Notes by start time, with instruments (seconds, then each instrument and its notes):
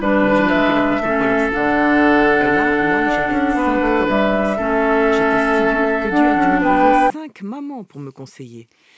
0.00 bassoon G3, clarinet D4, flute B4, oboe B4
0.48 bassoon G#3, flute E5
0.99 bassoon A3, clarinet C#4, oboe A4
1.51 bassoon D3, clarinet D4, flute F#5
3.05 bassoon D4
3.30 bassoon C#4
3.54 bassoon B3, oboe B4
3.80 bassoon A3
4.08 bassoon G3, flute E5
4.57 bassoon A3, clarinet C#4, oboe A4
6.09 bassoon D4, clarinet D4, flute F#5
6.36 bassoon C#4
6.60 bassoon B3, oboe B4, flute G5